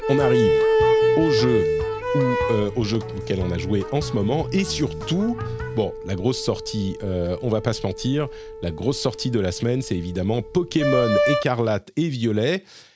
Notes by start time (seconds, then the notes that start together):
0.00 A4
2.01 B4
2.66 A4
10.79 D5